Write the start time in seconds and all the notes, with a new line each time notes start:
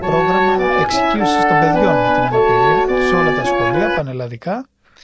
0.00 F#3 F#4 C#5 A5
0.57 B3 D5 G#5
0.88 C#4 E4 E5
1.16 D4 A4 F#5
1.73 B3 B4 G#5
2.29 A3 F#4 C#5 A5
2.87 B3 D5 G#5
3.40 C#4 F4 C#5
3.73 B4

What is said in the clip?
πρόγραμμα εξοικείωσης των παιδιών με την αναπηρία σε όλα τα σχολεία πανελλαδικά